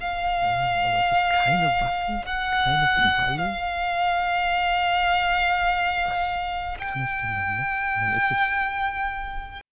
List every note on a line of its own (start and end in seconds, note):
0.00 2.25 F5
2.25 3.38 F#5
3.38 6.77 F5
6.79 9.61 G5